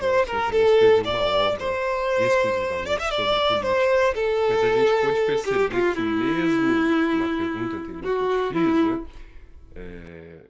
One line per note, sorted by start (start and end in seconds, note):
0.00 0.26 C5
0.26 0.52 A#4
0.52 1.03 A4
1.04 1.56 D5
1.59 2.85 C5
2.85 2.98 D5
2.99 3.10 E5
3.10 3.62 D5
3.62 4.14 C5
4.14 5.44 A4
5.45 5.70 G4
5.72 5.95 F4
5.95 8.02 E4
8.04 8.53 F#4
8.53 9.05 E4